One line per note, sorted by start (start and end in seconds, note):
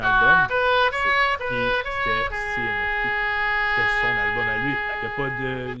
0.02 0.48 F#4
0.49 0.91 B4
0.91 1.37 C#5
1.39 1.84 B4
1.84 2.30 C#5
2.30 5.76 G#4